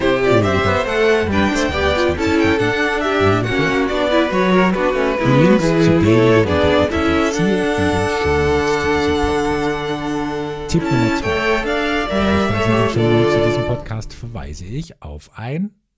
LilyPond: <<
  \new Staff \with { instrumentName = "violin" } { \time 4/4 \tempo 4 = 139 c''8 d''8 e''4 fis''4 g''4~ | g''4 a''8 g''8 fis''4 e''4 | fis''4 d''4 cis''4 b'4~ | b'2 cis''4 d''4 |
e''4 fis''2.~ | fis''1~ | fis''4 a''4 g''4 f''4 | e''2 d''2 | }
  \new Staff \with { instrumentName = "violin" } { \time 4/4 g'4 c''2 b'8 c''8 | d''4 a'2 g'4 | fis'4. b'4 ais'8 fis'4 | e'8 fis'8 gis'4 a'4 gis'4 |
a'1~ | a'1~ | a'2 cis''4 d''4~ | d''4 cis''4 a'2 | }
  \new Staff \with { instrumentName = "viola" } { \time 4/4 e'8 f'8 g'4 a'4 d'4 | g'8 f'8 e'4 d'2 | cis'4 d'8 e'8 fis'4 d'8 cis'8 | b4 e'2 d'4 |
e'4 d'2.~ | d'1~ | d'4 e'4 a'2 | ais'4 a'8 g'8 f'2 | }
  \new Staff \with { instrumentName = "cello" } { \time 4/4 c4 c'8 b8 a4 g8 a8 | b4 cis'4 d'2 | ais4 b4 fis4 b8 a8 | gis8 fis8 e4 a4 b4 |
cis'4 d'2 d4~ | d1~ | d4 cis'4 a4 d'4 | g4 a4 d2 | }
>>